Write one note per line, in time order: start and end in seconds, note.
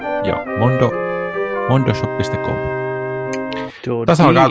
0.00 0.43 B3
0.00 0.45 D4
0.00 0.46 D5
0.00 0.22 G5
0.26 0.45 F5
0.43 0.87 C4
0.43 0.90 G4
0.43 1.33 C5
0.43 0.89 D#5
0.88 1.32 F3
0.88 1.32 G#4
0.88 1.75 D5
1.32 1.76 G3
1.32 1.54 G4
1.32 1.76 B4
1.54 1.75 F4
1.75 3.26 C3
1.75 3.70 D#4
1.75 3.48 G4
1.75 3.70 C5
3.26 3.70 C4
3.48 3.70 A4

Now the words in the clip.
Joo, mondo, mondoshop.com. Joo, Tässä alkaa niin.